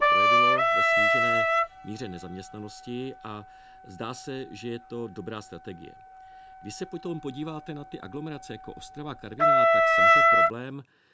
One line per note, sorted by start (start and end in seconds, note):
0.01 0.57 D5
0.57 1.67 E5
1.67 9.38 F#5
9.39 10.50 E5